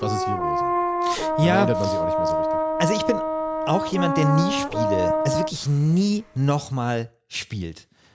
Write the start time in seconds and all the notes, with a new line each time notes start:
0.00 F#4
0.39 F4
1.19 D#4
3.92 C#4
4.73 D#4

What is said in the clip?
Was ist hier los? Und dann Ja, erinnert man sich auch nicht mehr so richtig. also ich bin auch jemand, der nie Spiele, also wirklich nie nochmal spielt.